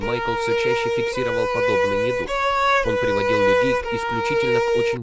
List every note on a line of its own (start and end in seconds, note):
0.01 1.12 A#4
1.12 2.26 B4
2.27 2.83 C#5
2.83 3.82 B4
3.83 4.96 A#4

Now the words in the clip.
Майкл все чаще фиксировал подобный недуг. Он приводил людей исключительно к очень